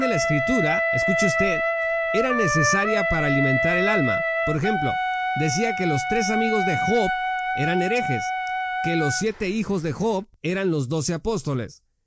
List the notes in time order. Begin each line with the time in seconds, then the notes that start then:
0.00 E5
2.29 D5
2.84 E5
4.63 F#5